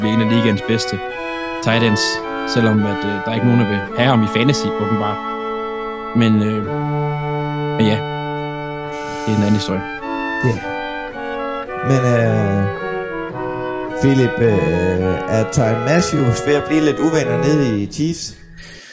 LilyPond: <<
  \new Staff \with { instrumentName = "oboe" } { \time 4/4 \tempo 4 = 108 fis''2 gis''4 a''4 | g''4 fis''4 g''4 e''4~ | e''1 | fis''1~ |
fis''4. g''8 a''4 g''4 | fis''8 e''8 d''4 cis''2 | b'4 fis''4 gis''4 fis''8 e''8~ | e''2 dis''4 cis''4 | }
  \new Staff \with { instrumentName = "clarinet" } { \time 4/4 dis''8 cis''8 b'2 a'4~ | a'2 b'4 a'4~ | a'1~ | a'1~ |
a'2. b'4 | cis''4 b'2 ais'4 | fis'4 b'2 ais'4 | b'4 cis''4. b'4. | }
  \new Staff \with { instrumentName = "saxophone" } { \time 4/4 b'4 fis'4 e'2~ | e'4 d'2 cis'4~ | cis'1 | d'1~ |
d'2 e'4 d'4 | cis'4 fis'4 g'4 fis'8 e'8 | dis'2 e'8 dis'8 cis'4 | gis'4 fis'4. gis'16 a'16 gis'4 | }
  \new Staff \with { instrumentName = "double bass" } { \time 4/4 b8 cis'8 dis'8 b8 e'4 fis4 | cis'4 d'4 g4 a4~ | a1 | d1 |
d'2 cis'4 b4 | ais4 b4 e4 fis4 | b,4 b4 e4 fis4 | gis4 ais4 b4 e4 | }
>>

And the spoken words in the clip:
blive en af ligaens bedste tight ends, selvom at, øh, der er ikke nogen, der vil have ham i fantasy, åbenbart. Men, øh, men ja, det er en anden historie. Ja. Yeah. Men øh, Philip, øh, er Tyron Matthews ved at blive lidt uvenner nede i Chiefs?